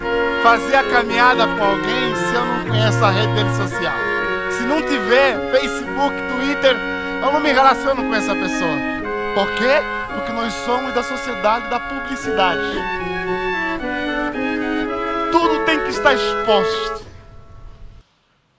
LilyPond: <<
  \new Staff \with { instrumentName = "oboe" } { \time 4/4 \tempo 4 = 113 ais'4 cis''4 ais'4 c''4~ | c''4 ais'2 cis''4~ | cis''4 dis''4 f''4 fis''4~ | fis''2. gis''4~ |
gis''4 fis''2 f''4~ | f''2. fis''4 | a''8 gis''8 a''4 fis''4 gis''8 fis''8 | e''4 cis''4 e''2 | }
  \new Staff \with { instrumentName = "trumpet" } { \time 4/4 f'2 ais'2 | a'4 f'2 ais'4~ | ais'4 b'8 ais'8 gis'4 ais'4~ | ais'2. gis'4 |
dis''4 c''2 cis''4~ | cis''1~ | cis''2 b'8 a'8 gis'4~ | gis'4 a'4 b'4 cis''4 | }
  \new Staff \with { instrumentName = "cello" } { \time 4/4 cis'4. c'8 cis'4 fis'4 | f'8 dis'8 cis'2 f'4 | fis'2 cis'2~ | cis'2. dis'4~ |
dis'4 gis'2.~ | gis'2. cis'4 | fis'4. e'8 d'4 dis'4 | e'4. fis'8 gis'4 a'8 gis'8 | }
  \new Staff \with { instrumentName = "tuba" } { \time 4/4 ais4. gis8 fis8 f8 dis4 | f4 ais,2 ais8 gis8 | fis4 b4 cis'4 fis4~ | fis2 ais4 c'4~ |
c'4 gis2 cis'4~ | cis'2. a8 gis8 | fis8 f8 fis4 b4 c'4 | cis'4 a4 gis4 a4 | }
>>